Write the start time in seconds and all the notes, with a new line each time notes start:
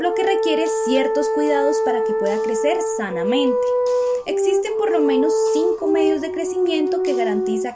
0.00 A4
3.08 B4
4.26 G4
4.66 A4
5.80 G4
6.20 F#4